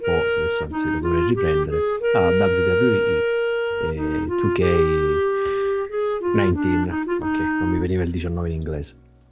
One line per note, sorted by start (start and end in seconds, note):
0.00 0.65 A#4
0.70 1.01 D#4
1.01 1.33 F4
1.34 1.66 G4
1.68 2.00 G#4
2.00 3.95 A#4
3.95 4.27 D#4
4.27 4.59 F4
4.59 5.89 G4
5.89 6.21 G#4
6.21 6.53 F4
6.53 6.86 D4
6.88 7.04 D#4
7.06 7.19 F4
7.19 7.85 D#4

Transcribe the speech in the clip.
po', adesso anzi lo dovrei riprendere, a WWE eh, 2K19. Ok, non mi veniva il 19 in inglese.